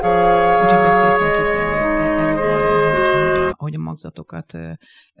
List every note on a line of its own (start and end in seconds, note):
0.00 0.58 F3
0.00 1.76 G#4
0.00 2.35 C#5
0.00 1.18 F5
0.58 1.17 F#3
1.19 3.52 G#3
1.19 3.52 D#5
1.78 2.37 D#4
2.35 2.92 G#4
2.35 3.52 C5
2.92 3.51 F#4